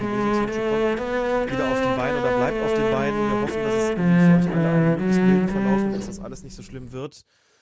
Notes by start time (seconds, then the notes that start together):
0.00 G#3
0.48 A3
0.97 B3
1.50 C4
2.00 B3
2.48 A3
2.97 G#3
3.49 A3
3.96 F3
4.53 E3
4.98 F#3
5.50 G3